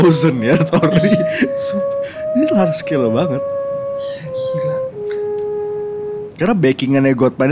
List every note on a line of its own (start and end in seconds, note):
0.00 0.35 B4
0.36 0.71 C#5
0.72 1.39 D#5
1.39 2.10 C#5
2.12 2.80 D#5
2.80 4.21 C#5
4.23 4.92 C5
4.92 6.33 G#4